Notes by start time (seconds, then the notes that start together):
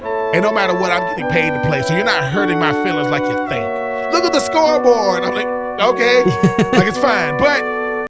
0.00 A3 E4 C#5 A5
1.17 B3 D4 B4 G5
1.74 C#4 E4
2.31 D4 F#4 A4 F#5
2.89 B4
3.46 A#3 C#5 E5
4.64 B3 B4 D5
5.78 F#3 A#4 C#5
6.93 B3 B4 D5
7.52 A4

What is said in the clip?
and no matter what, I'm getting paid to play. So you're not hurting my feelings like you think. Look at the scoreboard. I'm like, okay, like it's fine, but